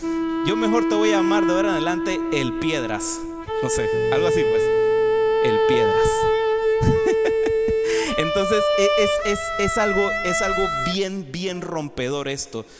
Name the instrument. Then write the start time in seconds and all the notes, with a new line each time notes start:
violin
0.00 E4
3.46 A4
8.07 D5
9.20 E5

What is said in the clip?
yo mejor te voy a llamar de ahora en adelante el Piedras. No sé, algo así pues, el Piedras. Entonces e, es, algo, es algo bien, bien rompedor esto,